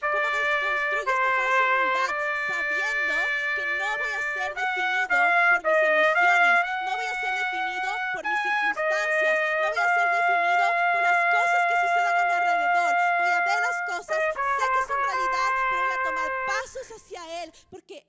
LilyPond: \new Staff \with { instrumentName = "trumpet" } { \time 4/4 \tempo 4 = 115 d''2 c''2 | d''1~ | d''8. fis''4 f''4 dis''4 f''16~ | f''8. fis''2. gis''16~ |
gis''8. dis''2 f''4~ f''16~ | f''1~ | f''2. dis''8 cis''8 | c''8 cis''8 c''2. | }